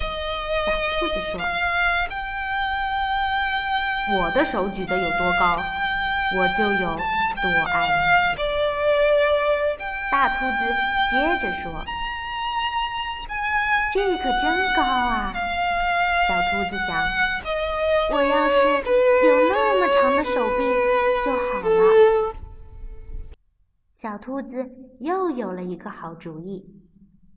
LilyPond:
\new Staff \with { instrumentName = "violin" } { \time 4/4 \tempo 4 = 86 dis''2 f''4 g''4~ | g''2. f''4 | g''2 a''8 g''8 f''4 | d''2 g''2~ |
g''4 ais''2 gis''4 | fis''2 f''2 | fis''4 dis''4 cis''4 b'4 | cis''4 b'2 a'4 | }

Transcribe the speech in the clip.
小兔子说：“我的手举得有多高，我就有多爱你。”大兔子接着说：“这可真高啊！”小兔子想：“我要是有那么长的手臂就好了。”小兔子又有了一个好主意，